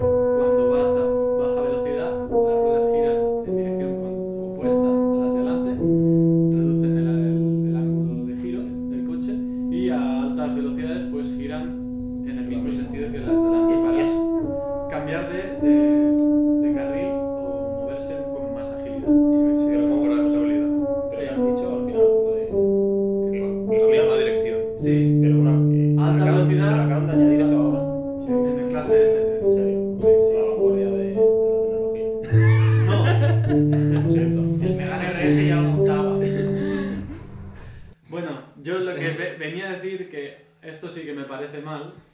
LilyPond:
\new Staff \with { instrumentName = "tuba" } { \time 4/4 \tempo 4 = 52 b2 ais4 fis4 | b4 e2 b4~ | b2.~ b8 e'8~ | e'8 cis'4 d'4 cis'4.~ |
cis'8 d'4. cis'8 b8 a8 g8~ | g8 a4 d2 d'8 | cis'8 b8 a8 g8 a8 g8 a4 | a,4 d8 e8 fis8 d8 g4 | }